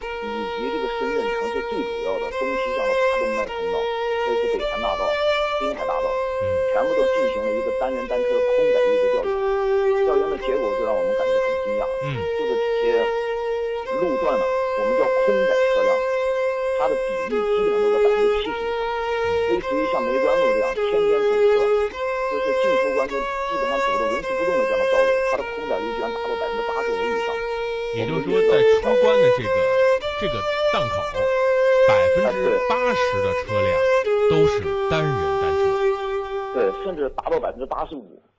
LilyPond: \new Staff \with { instrumentName = "violin" } { \time 4/4 \tempo 4 = 52 ais'2 c''4 ais'4 | d''4 c''2 b'4 | g'4 c''4. ais'4. | c''2. gis'4 |
ais'4 c''4 gis'4 c''4 | cis''4 c''4 ais'2~ | ais'8 a'8 b'8 c''8 d''4 c''4 | b'4 c''8 gis'8 g'2 | }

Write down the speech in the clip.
以及这个深圳城市最主要的东西向的大动脉通道，类似北环大道、滨海大道，嗯，全部都进行了一个单人单车的空载率的调研。调研的结果就让我们感觉到很惊讶，嗯，就是这些路段呢。我们叫空载车辆，它的比例基本上都在百分之七十以上。嗯，类似于像梅关路这样天天堵车，就是进出关就基本上堵得纹丝不动的这样的道路，它的空载率居然达到百分之八十五以上。也就是说，在出关的这个这个档口，百分之八十的车辆都是单人单车。对，甚至达到百分之八十五。